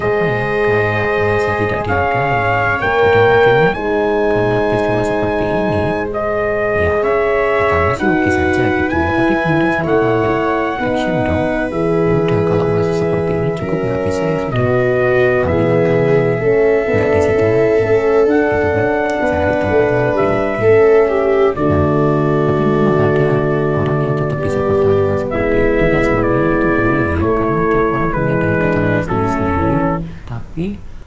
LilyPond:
<<
  \new Staff \with { instrumentName = "trumpet" } { \time 4/4 \tempo 4 = 64 dis''2 f''4 g''4 | gis''2~ gis''8 dis''4 e''8~ | e''8 fis''4 gis''4 fis''4.~ | fis''8 e''2. dis''8~ |
dis''8 e''2. fis''8~ | fis''4. e''4. d''4~ | d''2. e''4 | d''4 cis''4 b'4 a'4 | }
  \new Staff \with { instrumentName = "viola" } { \time 4/4 c''2 cis''2 | c''2.~ c''8 cis''8~ | cis''8 b'2 cis''4 b'8~ | b'2~ b'8 ais'4 fis'8~ |
fis'8 gis'4 a'2~ a'8~ | a'8 b'4. a'8 g'8 fis'4~ | fis'2 g'4 e'4~ | e'2~ e'8 d'8 cis'4 | }
  \new Staff \with { instrumentName = "horn" } { \time 4/4 gis'2. ais'4 | dis'2~ dis'8 gis'4.~ | gis'8 fis'4 e'2 dis'8~ | dis'8 gis'2 cis'4 b8~ |
b4. cis'8 d'8 e'8 cis'8 d'8~ | d'2 cis'4 a4~ | a2 b2~ | b4 a4 gis4 a8 cis'8 | }
  \new Staff \with { instrumentName = "tuba" } { \time 4/4 gis2 cis'4 ais4 | gis2.~ gis8 cis'8~ | cis'8 dis'4 e'4 a4 b8~ | b8 e2 fis4 b,8~ |
b,8 e4 a8 b8 cis'8 a8 d'8 | cis'8 b8 a8 g8 a4 d4~ | d2 g4 gis4~ | gis4 a4 e4 fis8 e8 | }
>>